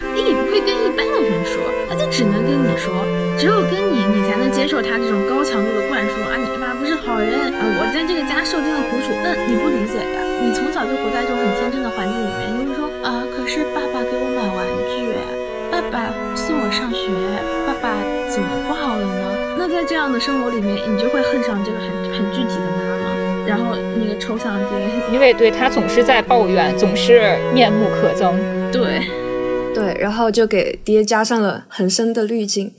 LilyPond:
<<
  \new Staff \with { instrumentName = "violin" } { \time 4/4 \tempo 4 = 64 c''2. d''4~ | d''4 e''2~ e''8 f''8 | g''8 gis''2 fis''4 f''8~ | f''8 fis''4 dis''2~ dis''8~ |
dis''4 e''4 fis''2~ | fis''4 cis''4 d''4 cis''4~ | cis''2 dis''4 e''4 | dis''4 cis''2 b'4 | }
  \new Staff \with { instrumentName = "violin" } { \time 4/4 g'4 a'8 b'8 c''2 | b'4 c''2~ c''8 gis'8 | ais'8 c''2. cis''8~ | cis''4. b'2~ b'8~ |
b'2 cis''4 b'4 | d''4 cis''4 b'4 ais'4~ | ais'2 b'4. ais'8 | b'2~ b'8 ais'8 fis'4 | }
  \new Staff \with { instrumentName = "viola" } { \time 4/4 e'2 g'4 a'4 | g'2.~ g'8 f'8~ | f'8 dis'4. f'8 fis'4 gis'8~ | gis'8 fis'2.~ fis'8~ |
fis'4 b4 fis'8 e'8 d'8 cis'8 | b4 fis'2.~ | fis'2. e'4 | fis'4 gis'4 fis'8. e'16 dis'4 | }
  \new Staff \with { instrumentName = "cello" } { \time 4/4 c'8 b8 a4 e4 f4 | g4 c'2~ c'8 cis'8~ | cis'8 c'8 ais8 gis4 dis'4 cis'8 | b8 ais4 b2~ b8~ |
b8 a8 gis4 ais4 b4~ | b4 ais4 b4 fis4~ | fis2 b8 ais8 gis4 | fis4 e4 fis4 b,4 | }
>>